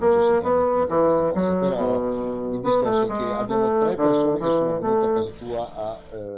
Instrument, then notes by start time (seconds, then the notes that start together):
bassoon
0.00 A#3
0.43 B3
0.89 E3
1.34 F#3
1.75 B2
2.63 B3
2.83 A3
3.08 G#3
3.48 A3
3.97 D3
4.39 E3
4.81 A3